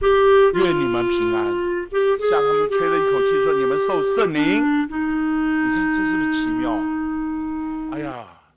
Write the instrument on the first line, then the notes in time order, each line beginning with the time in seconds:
clarinet
0.01 G4
0.52 F4
1.91 G4
2.18 G#4
2.69 G4
4.34 D4
4.88 D#4